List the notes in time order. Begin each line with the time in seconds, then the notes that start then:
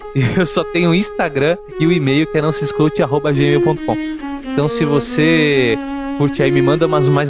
0.00 G#4
1.71 F#4
2.06 G#4
3.34 F4
3.76 D#4
4.19 C#4
4.43 C4
4.63 A#3
5.07 B3
5.51 C#4
6.36 F4
6.78 F#4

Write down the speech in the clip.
eu só tenho o Instagram e o e-mail que é não se. Então, se você curte aí, me manda umas mais.